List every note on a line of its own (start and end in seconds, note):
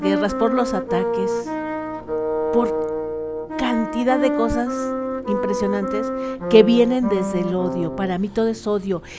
0.00 0.26 D4
0.26 0.85 C4
0.87 1.44 A#3
1.44 2.02 D#4
2.06 3.48 D#3
3.48 4.06 D#4
4.07 4.64 D4
4.64 5.23 C4
5.24 5.79 B3
5.79 6.38 C4
6.39 6.97 F3
7.01 7.54 G3
7.54 8.13 C3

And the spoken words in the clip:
guerras, por los ataques, por cantidad de cosas impresionantes que vienen desde el odio. Para mí todo es odio,